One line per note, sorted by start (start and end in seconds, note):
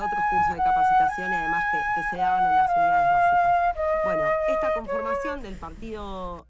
0.00 0.54 G#5
0.56 1.08 F#5
1.08 2.15 G#5
2.16 2.67 F#5
2.67 3.74 F5
3.75 4.82 D#5
4.86 5.39 C#5